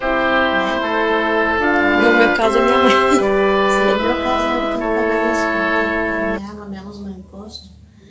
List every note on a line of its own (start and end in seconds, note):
0.00 0.81 C4
0.00 1.59 E4
0.00 0.80 G4
0.00 1.59 C5
0.81 1.59 A3
0.81 1.98 A4
1.59 2.39 D4
1.59 2.39 F4
1.59 2.42 F5
1.98 2.38 B4
2.41 3.19 C4
2.41 3.99 G4
2.41 3.17 C5
2.41 3.22 E5
3.17 3.99 G3
3.17 4.77 B4
3.17 3.98 D5
3.98 4.79 G#3
3.98 6.39 E4
3.98 4.78 E5
4.79 6.39 A3
4.79 6.39 A4
4.79 6.39 C#5